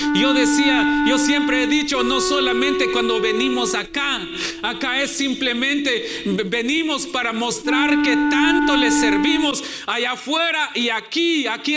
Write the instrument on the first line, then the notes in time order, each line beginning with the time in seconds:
clarinet
0.00 D4
1.94 F#4
3.83 E4
7.63 D4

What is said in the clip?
Yo decía, yo siempre he dicho, no solamente cuando venimos acá, acá es simplemente venimos para mostrar que tanto le servimos allá afuera y aquí, aquí